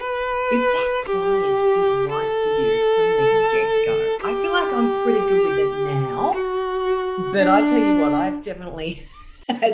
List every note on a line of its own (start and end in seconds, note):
0.00 1.05 B4
1.06 2.09 G4
2.09 4.19 A4
4.21 6.31 G4
6.34 7.37 F#4
7.37 8.42 D4